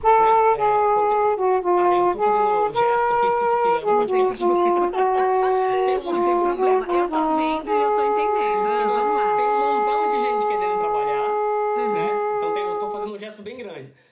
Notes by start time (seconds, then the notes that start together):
0.02 A4
0.57 G#4
1.36 F#4
1.61 F4
2.16 G#4
2.73 A#4
3.81 G#4
4.06 F#4
4.37 F4
4.90 F#4
6.00 F4
6.55 F#4
6.83 F4
7.08 D#4
7.65 G#4